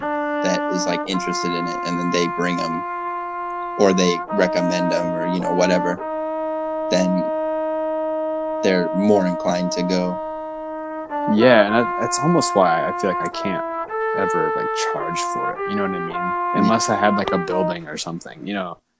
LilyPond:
\new Staff \with { instrumentName = "trombone" } { \time 4/4 \tempo 4 = 108 d'2 f'2~ | f'2.~ f'8. dis'16~ | dis'4.~ dis'16 d'4 dis'4~ dis'16~ | dis'1~ |
dis'1 | d'8 e'8 f'2. | e'4 a'2 f'4 | g'4 f'2 g'8 dis'8 | }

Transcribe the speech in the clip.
that is like interested in it and then they bring them or they recommend them or, you know, whatever, then they're more inclined to go. Yeah, and that, that's almost why I feel like I can't ever like charge for it. You know what I mean? Unless I had like a building or something, you know.